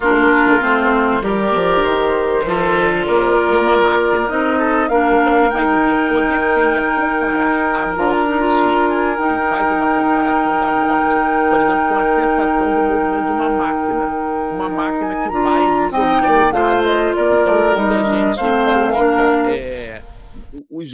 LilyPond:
<<
  \new Staff \with { instrumentName = "flute" } { \time 4/4 \tempo 4 = 98 ais'4 c''4 d''4 c''4~ | c''4 d''2 dis''4 | f''4 g''2.~ | g''4 ais''4. gis''8 g''4~ |
g''1~ | g''1~ | g''8 gis''8 ais''4 g''4 f''8 dis''8 | d''4 dis''4 f''2 | }
  \new Staff \with { instrumentName = "oboe" } { \time 4/4 f'2 ais'2 | a'4 ais'2~ ais'8 a'8 | ais'1~ | ais'1~ |
ais'1~ | ais'1~ | ais'2 dis''8 d''8 c''4 | ais'2 c''4 ais'4 | }
  \new Staff \with { instrumentName = "clarinet" } { \time 4/4 d'4 c'4 g'2 | f'2. dis'4 | d'4 dis'2.~ | dis'4 f'8 dis'16 f'4~ f'16 dis'4~ |
dis'1~ | dis'1~ | dis'4 f'4 dis'4 f'4~ | f'4 dis'8 d'8 c'4 d'4 | }
  \new Staff \with { instrumentName = "bassoon" } { \time 4/4 ais4 a4 g8 f8 dis4 | f4 ais2 c'4 | ais4 dis'4 dis2 | dis'4 d'2 dis'4~ |
dis'2 dis2~ | dis1 | dis'4 d'4 c'8 ais8 a4 | ais8 a8 g4 a4 ais4 | }
>>